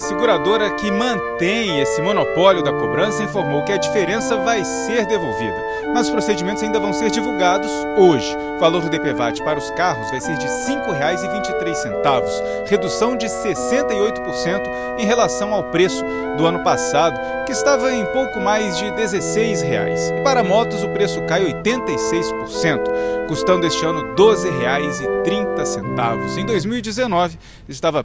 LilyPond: <<
  \new Staff \with { instrumentName = "trumpet" } { \time 4/4 \tempo 4 = 72 d''2 e''4 d''4 | g''2 a''4 fis''4~ | fis''2. g''16 a''8.~ | a''16 g''4 fis''4 e''4.~ e''16~ |
e''16 dis''2~ dis''8. e''8 fis''8 | g''4 fis''2 e''4~ | e''2 c''4 b'4 | c''4 d''2 c''4 | }
  \new Staff \with { instrumentName = "horn" } { \time 4/4 a'4 d''4 cis''4 a'4 | d''4 c''8 ais'8 a'2~ | a'1~ | a'16 b'8 cis''8 d''2 cis''8.~ |
cis''16 b'2~ b'8. a'4 | b'8 c''4. b'4 gis'4~ | gis'2 e'2~ | e'4 a'4 g'8 f'8 e'4 | }
  \new Staff \with { instrumentName = "trombone" } { \time 4/4 f'4.~ f'16 g'16 a'8 g'8 f'4 | d'4 e'2 d'4~ | d'2.~ d'16 e'8.~ | e'16 d'8 e'8 fis'4 b4 fis'8.~ |
fis'2. e'4~ | e'2 dis'4 b4~ | b2 a4 b4 | c'2 b4 g4 | }
  \new Staff \with { instrumentName = "tuba" } { \time 4/4 d'4 ais4 a4 d4 | b4 c'4 cis'4 d'4~ | d'2.~ d'16 cis'8.~ | cis'16 b4. a8 gis4 ais8.~ |
ais16 b2~ b8. c'4 | b4 a4 b4 e4~ | e2 a4 gis4 | a4 f4 g4 c4 | }
>>